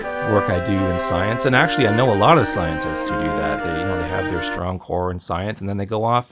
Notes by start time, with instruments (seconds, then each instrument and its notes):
0.00 cello B3 G4, flute D5, clarinet G5
0.50 cello C4, flute C5, clarinet E5
1.52 cello D4 F4, flute A#4, clarinet F5
2.04 cello D#4, clarinet G5
2.28 cello D4
2.56 cello C4, flute C5
2.81 cello A#3
3.07 cello G#3, clarinet F5
3.58 cello A#3 D4, flute A#4
4.07 cello D#4, clarinet G5
4.33 cello D4 F4, clarinet F5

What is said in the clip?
work I do in science. And actually, I know a lot of scientists who do that. They, you know, they have their strong core in science, and then they go off